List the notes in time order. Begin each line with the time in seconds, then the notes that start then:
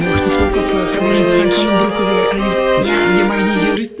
0.00 B3 D4 G4 G5
0.28 F5
0.50 C4 D#4 D#5
0.72 A#3
0.97 A3 F4 C5
1.42 A#3 A#4 D5
1.67 G4
1.88 G#4 A#4 D5
2.36 C4 G4 C5 D#5
2.83 D4 F4 A#4 F5
3.30 D#4 G5
3.53 D4